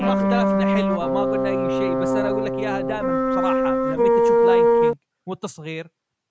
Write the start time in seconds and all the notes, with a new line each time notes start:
0.00 G3
0.99 C3
2.99 C4
3.96 A#3